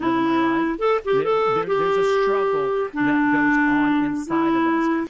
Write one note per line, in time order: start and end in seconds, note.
0.00 0.78 E4
0.78 0.99 A4
1.04 1.23 G4
1.23 1.65 A4
1.66 2.90 G4
2.93 4.26 D4
4.26 5.07 E4